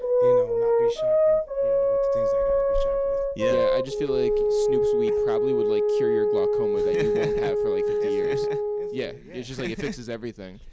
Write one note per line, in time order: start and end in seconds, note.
0.00 0.47 B4
0.47 0.95 A#4
0.96 1.44 D#5
1.46 3.38 C#5
3.38 3.87 C5
3.87 9.19 G#4